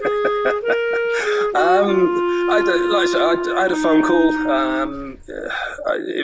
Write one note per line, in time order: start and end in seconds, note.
0.00 0.61 G#4
0.62 1.22 A#4
1.22 1.53 G#4
1.53 1.84 F#4
1.85 3.68 F4
3.68 4.91 D#4